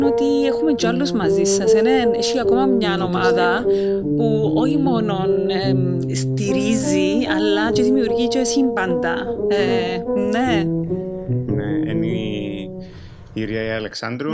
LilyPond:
\new Staff \with { instrumentName = "tuba" } { \time 4/4 \tempo 4 = 149 ais2 f4 g4 | a4 ais4 g4 f4 | ais4 g4 d4 dis4 | f4 g4 c2 |
c'4 d'4 dis'4 gis4 | ais2 b4 ais16 gis8. | ais4 b4 e4 fis4 | b,8 cis8 dis8 e8 fis2 | }